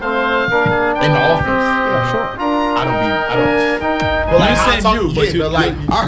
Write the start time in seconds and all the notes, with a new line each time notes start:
0.00 A3 C4 C5 F5
0.49 A#3 D4 A#4
0.70 G#4
0.94 B3 G4 G5
1.42 C4 D#5
2.36 D4 F4 A#4 A#5
2.82 D#4 G5
3.32 A#3 D4 G#5
3.80 D#4 G5
4.26 G#3 C5 G#5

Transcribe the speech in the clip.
in the office. Yeah, sure. I don't be, I don't. But You like the how talk, you, yeah, but you- but like you- I heard